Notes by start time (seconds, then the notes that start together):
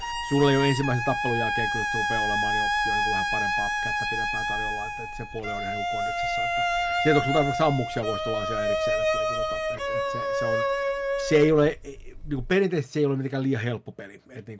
0.00 A#5
0.83 G#5
5.43 F5
8.02 D#5
9.78 C#5